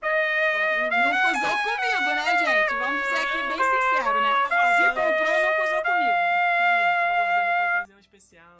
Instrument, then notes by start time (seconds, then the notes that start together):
trumpet
0.02 D#5
0.91 F5
1.12 F#5
1.34 G#5
1.78 F#5
2.25 F5
2.46 D#5
2.67 C#5
3.58 C5
4.03 C#5
4.50 F5
4.95 D#5
5.84 F5